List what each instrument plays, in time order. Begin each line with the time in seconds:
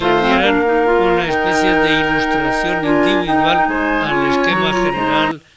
0.00 bassoon A3, clarinet F4, oboe C5, flute F5
0.21 clarinet C4
0.42 bassoon A#3, clarinet D4, oboe A#4
0.65 clarinet D#4
0.85 clarinet F4
1.25 bassoon D#3, clarinet D#4, flute G5
2.42 bassoon D#4
2.82 bassoon D4, clarinet F4, flute G#5
3.25 clarinet D#4, bassoon D#4, flute G5
3.67 bassoon G#3, oboe C5, flute G#5
4.07 bassoon C#4, clarinet F4, oboe C#5
4.49 bassoon F#3, clarinet F#4, flute A#5
4.72 clarinet F4
4.92 bassoon G#3, clarinet D#4, oboe C5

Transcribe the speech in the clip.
les dieran una especie de ilustración individual al esquema general